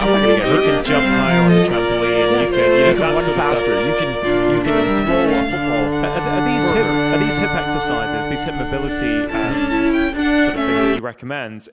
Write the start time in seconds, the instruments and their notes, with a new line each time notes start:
0.00 cello G3, viola G4, violin A#4 D5
0.20 viola F4, violin A4
0.40 cello C4, viola D#4, violin G4 D#5
0.62 cello A#3, viola D4
0.83 cello A3, viola C4, violin C5 F5
1.04 cello G3
1.25 cello F3, viola F4, violin A#4
1.48 violin A4 D#5
1.67 cello A#3, violin A#4 D5
2.51 cello A3, violin C5
2.95 cello A#3, violin A#4 D5
4.22 cello A#2, viola D4, violin F4
4.65 cello A3, violin A#4 E5
4.86 cello G3
5.06 cello A3, viola C#4, violin A4
5.29 violin F5
5.47 cello D3, viola D4
5.91 violin F#5
8.87 cello D4
9.27 cello C#4, viola E4, violin A5
9.50 viola D4
9.70 viola E4
9.93 violin G5
10.13 cello D4, viola D4, violin F#5
10.54 cello A3, viola C#4, violin E5
10.76 violin G4